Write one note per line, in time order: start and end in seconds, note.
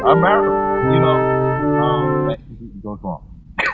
0.00 0.79 G3
0.00 0.81 D4
0.00 1.56 G4
0.00 0.41 A#4
0.41 2.34 A4
0.82 1.56 C3
0.82 1.59 D#4
1.56 2.34 D3
1.56 1.98 D4
1.56 2.34 F#4
1.98 2.34 C4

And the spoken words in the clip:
A marriage, you know, um, that completely goes wrong.